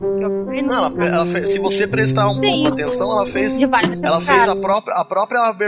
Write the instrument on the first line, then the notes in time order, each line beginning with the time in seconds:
tuba
0.01 G3
0.46 C4
0.95 F3
1.42 G3
1.91 C3
2.35 C4
2.83 B3
3.33 C4
3.80 F3
4.28 G3